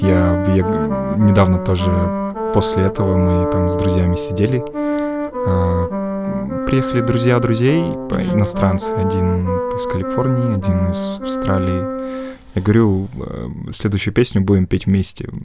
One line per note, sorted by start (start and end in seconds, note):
0.00 0.59 D4
0.59 0.88 A3
0.88 1.17 G3
1.18 1.76 F#3
1.77 2.33 G3
2.33 2.92 A3
2.94 4.71 D3
4.72 5.31 D4
5.31 5.89 B3
5.89 6.47 G3
6.47 7.63 C4
7.63 8.22 C3
8.26 8.52 F3
8.52 8.79 G3
8.79 9.38 A3
9.44 9.99 B3
9.99 10.58 C4
10.60 11.18 G3
11.18 12.36 C4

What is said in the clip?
Я, я недавно тоже после этого мы там с друзьями сидели. А, приехали друзья друзей, mm-hmm. иностранцы. Один из Калифорнии, один из Австралии. Я говорю, э, следующую песню будем петь вместе.